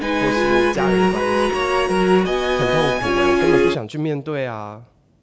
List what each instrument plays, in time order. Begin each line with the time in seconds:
0.00 cello G#3, viola D#4, violin B4 G#5
0.36 viola F4
0.74 cello F#3, viola F#4, violin A#4 A#5
1.12 cello G#3, violin B4
1.52 cello A#3, violin C#5
1.89 cello F#3, violin A#4
2.24 cello B3, violin D#5 G#5
3.01 cello C#4, viola F4, violin C#5
3.41 violin G#4